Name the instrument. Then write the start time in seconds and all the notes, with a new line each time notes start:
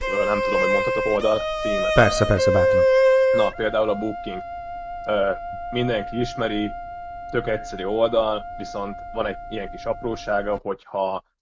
violin
0.01 C5
1.20 D#5
2.37 C5
3.52 F5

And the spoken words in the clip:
nem tudom, hogy mondhatok oldal címet. Persze, persze, bátran. Na, például a Booking. Mindenki ismeri, tök egyszerű oldal, viszont van egy ilyen kis aprósága, hogyha